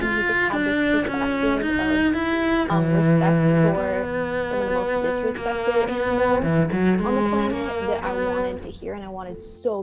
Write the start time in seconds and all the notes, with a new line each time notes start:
0.00 F4
0.51 D4
1.07 C#4
1.61 D#4
2.13 E4
2.69 E3
3.74 B3
5.36 A#3
5.88 B3
6.42 E3
6.72 F#3
6.99 G#3
7.50 A#3
8.03 B3